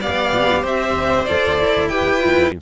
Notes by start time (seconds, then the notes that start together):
0.00 B3 G4 D5 F5
0.61 C4 C5 E5
1.25 F4 A4 D5
1.58 E4
1.88 G4 B4 G5
2.19 F4